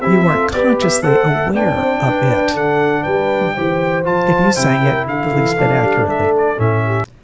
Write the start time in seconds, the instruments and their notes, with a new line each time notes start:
0.00 tuba C4, trombone E4, horn G4, trumpet E5
0.27 trombone F4, horn A4
0.52 tuba B3, trombone G4, horn B4, trumpet D5
0.81 trumpet E5
1.02 tuba A3, trombone A4, horn C5, trumpet F#5
1.27 horn E5
1.52 tuba B3, trombone D4, horn D5, trumpet G5
1.75 tuba C4, horn C5
2.04 tuba D4, horn B4
2.53 tuba D3, horn A4, trumpet F#5
3.02 tuba G3, horn B4, trumpet G5
3.54 tuba E3, trombone G4, horn C5
4.04 tuba F3, trombone F4, trumpet A5
4.55 tuba C3, trombone E4, trumpet G5
4.81 horn A#4
5.05 tuba D3, horn A4, trumpet F5
5.32 tuba E3
5.57 tuba F3, trombone D4
5.82 tuba G3
6.05 tuba A3, trumpet E5
6.37 trumpet D5
6.56 tuba A2, trombone C#4, trumpet E5
6.85 horn G4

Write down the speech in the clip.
You weren't consciously aware of it hmm. if you sang it the least bit accurately.